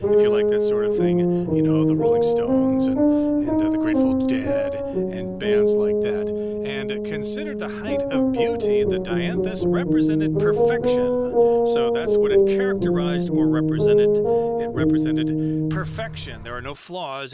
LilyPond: \new Staff \with { instrumentName = "tuba" } { \time 4/4 \tempo 4 = 122 gis2 f4 dis4 | ais4 c'4 d'4 dis'4 | c'4 cis'4 fis4 gis4~ | gis1 |
cis'8 c'8 ais8 gis8 fis8 f8 fis8 f8 | dis4 gis8 ais8 b4 ais4~ | ais8 gis8 g4 f4 dis4 | gis4 ais4 dis2 | }